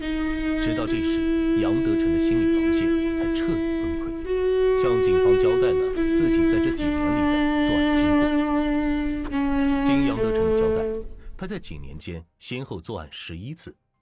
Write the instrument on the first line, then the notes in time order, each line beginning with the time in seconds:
viola
0.00 D#4
0.87 E4
4.24 F#4
5.95 E4
6.77 D4
9.30 C#4
10.16 A3